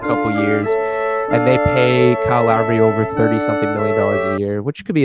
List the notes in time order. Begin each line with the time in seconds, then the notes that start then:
0.00 D4 F4 A4 F5
0.34 G4 D5
0.63 A3 A4 C#5 E5
1.27 D4 D5 F5
1.88 A3 C#5 E5
2.50 C#4 E5
3.13 D4 D5 F#5
3.76 A3 C#5 E5
4.10 G4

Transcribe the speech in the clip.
couple years. And they pay Kyle Lowry over thirty something million dollars a year, which could be